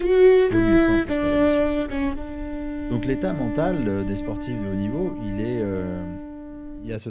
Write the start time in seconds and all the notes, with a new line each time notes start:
0.00 F#4
0.52 E4
1.08 D4
1.89 C#4
2.15 D4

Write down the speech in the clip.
Et au milieu de ça, en plus, tu as la blessure. Donc l'état mental euh, des sportifs de haut niveau, il est, il y a ce